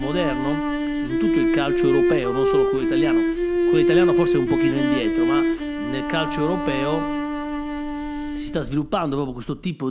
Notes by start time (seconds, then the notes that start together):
0.00 D4
1.09 E4
1.66 F4
2.22 G4
2.80 E4
3.35 F4
4.47 E4
4.74 D4
5.01 E4
5.58 D4